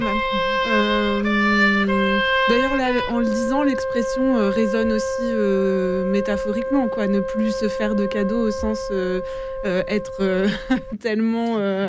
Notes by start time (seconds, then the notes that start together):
0.00 C5
1.24 D5
1.88 C5
2.84 B4
3.12 C5